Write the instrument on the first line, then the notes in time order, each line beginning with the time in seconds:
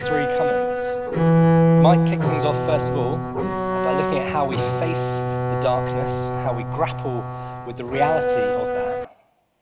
double bass
0.01 B3
1.15 E3
2.23 B2
3.40 F#3
4.53 B2
7.93 B3